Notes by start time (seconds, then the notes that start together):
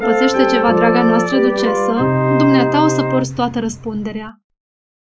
0.00 A3 A4 C5 F5
0.33 G3 G5
0.66 F3 D5
1.30 G3 G4 B4
1.64 F4
1.95 C3 D#4 G4 C5